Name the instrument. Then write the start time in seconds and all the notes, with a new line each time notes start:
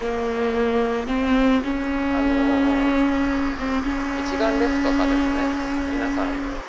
viola
0.01 A#3
1.07 C4
1.64 C#4
3.59 C4
3.83 C#4